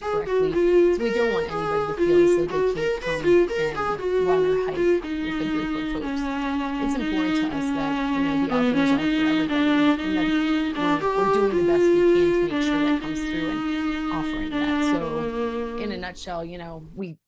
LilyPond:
\new Staff \with { instrumentName = "viola" } { \time 4/4 \tempo 4 = 120 gis'8 fis'8 f'4 ais'4 gis'4 | f'4 fis'8 ais'8 b'8 f'8 ais'8 gis'8 | fis'4. f'8 dis'2 | cis'2 dis'4 cis'4~ |
cis'4 b8 cis'8 dis'4 d'4 | dis'4. d'8 g'4 f'4~ | f'4 d'4 dis'2~ | dis'4 d'4 ais2 | }